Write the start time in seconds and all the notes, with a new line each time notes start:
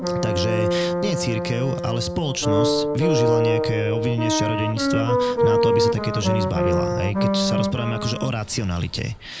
0.00 F3
2.40 D3
2.98 D#3
4.16 D#4
4.75 C#4
5.05 B3
5.35 A#3
5.95 G#3
6.23 F#3
6.53 F3
7.13 G3
7.73 G#3